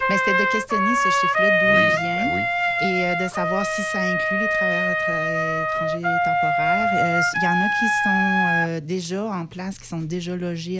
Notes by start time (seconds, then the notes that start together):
0.00 C5
0.69 C#5
1.34 D#5
1.96 F5
3.33 D#5
6.03 F5
7.33 G#5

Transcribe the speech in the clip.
Mais c'était de questionner ce chiffre-là, d'où Oui, il vient. ben oui. Et euh, de savoir si ça inclut les travailleurs étra- étrangers temporaires. Euh, Il y en a qui sont euh, déjà en place, qui sont déjà logés